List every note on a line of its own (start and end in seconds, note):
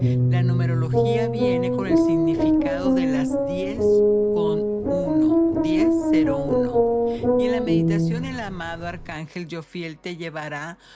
0.00 0.93 B2
0.93 1.38 A#3
1.38 1.85 B3
1.89 2.36 E4
2.38 2.59 D#4
2.59 2.82 C#4
2.82 3.29 C4
3.29 3.77 C#4
3.77 4.83 G#3
4.85 5.06 C#4
5.06 5.29 D#4
5.29 5.53 E4
5.55 5.78 D#4
5.78 6.00 E4
6.00 6.24 D#4
6.24 6.48 C#4
6.49 6.72 B3
6.72 7.19 A#3
7.23 7.65 B3
7.65 8.13 E3